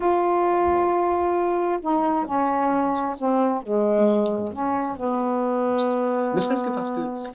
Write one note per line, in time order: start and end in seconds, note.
0.00 1.79 F4
1.81 2.25 D#4
2.25 3.15 C#4
3.18 3.62 C4
3.62 4.52 G#3
4.52 4.96 C#4
4.96 7.33 B3